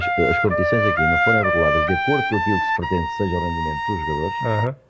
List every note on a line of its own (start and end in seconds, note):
0.00 0.47 F5
0.50 0.96 D5
0.96 1.43 F5
1.43 1.87 D5
1.87 2.32 G5
2.32 2.78 A5
2.81 4.67 A#5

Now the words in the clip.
as, competições aqui não forem reguladas de acordo com aquilo que se pretende seja o rendimento dos jogadores, uhum.